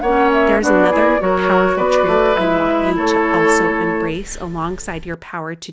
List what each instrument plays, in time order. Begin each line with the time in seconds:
0.00 bassoon A#3, clarinet C#4, oboe C#5, flute F#5
0.32 flute E5
0.60 bassoon B3, clarinet D4, oboe F#4, flute D5
0.89 clarinet E4, oboe G#4
1.19 bassoon F#3, clarinet F#4, oboe A#4, flute C#5
1.76 bassoon B3, oboe B4, flute D5
2.07 bassoon A3
2.35 bassoon G#3, clarinet E4, flute E5
2.96 bassoon A3, oboe A4, flute C#5